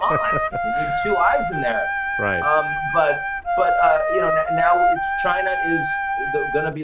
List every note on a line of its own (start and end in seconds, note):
0.00 0.50 D#5
0.51 1.51 F5
1.51 3.42 G5
3.43 3.93 F5
3.93 4.44 D#5
4.45 4.94 F5
4.94 6.72 G5